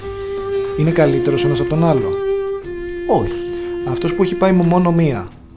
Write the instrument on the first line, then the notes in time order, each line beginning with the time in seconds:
viola
0.00 G4
0.87 F4
1.73 G4
2.64 F4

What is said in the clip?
είναι καλύτερος ένας από τον άλλο; Όχι. Αυτός που έχει πάει με μόνο μία